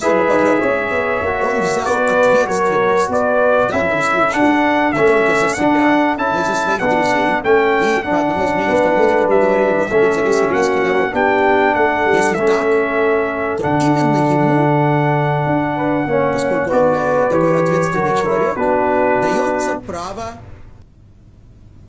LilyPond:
<<
  \new Staff \with { instrumentName = "trumpet" } { \time 4/4 \tempo 4 = 97 e''2. d''4 | cis''4 d''4 e''4 fis''4 | e''4 fis''4 a''4 fis''4 | g''4 fis''2 e''4~ |
e''4 fis''4 g''4 fis''4 | e''2 fis''2~ | fis''2. d''4 | cis''2 b'2 | }
  \new Staff \with { instrumentName = "horn" } { \time 4/4 b'4 cis''2 b'4 | ais'4 b'4 a'2~ | a'1~ | a'2 b'2 |
a'8 g'8 fis'4 g'4 a'4~ | a'1~ | a'4. b'8 cis''4 b'4~ | b'4 ais'4 fis'2 | }
  \new Staff \with { instrumentName = "trombone" } { \time 4/4 gis'2 fis'2~ | fis'2 e'4 d'4 | cis'4 d'4 e'4 d'4 | cis'4 d'2. |
cis'2 d'2 | cis'2 d'2~ | d'2 cis'4 fis'4 | g'4 fis'8 e'8 d'2 | }
  \new Staff \with { instrumentName = "tuba" } { \time 4/4 e'8 dis'8 cis'8 b8 ais4 b4 | fis4 b4 cis'4 d'4 | a4 d'4 cis'4 b4 | a4 d'8 cis'8 b8 a8 g4 |
a4 ais4 b4 a8 g8 | a2 d2~ | d4 d'4 ais4 b4 | e4 fis4 b2 | }
>>